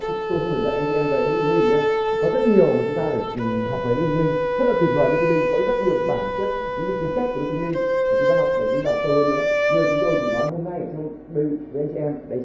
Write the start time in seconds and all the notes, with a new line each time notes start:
0.00 A4
3.38 B4
7.73 C5
8.84 D5